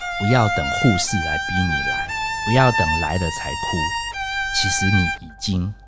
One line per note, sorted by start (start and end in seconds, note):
0.00 1.03 F5
1.07 2.08 G5
2.08 3.08 A5
3.08 4.12 A#5
4.13 5.16 G5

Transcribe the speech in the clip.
不要等护士来逼你来，不要等来了才哭。其实你已经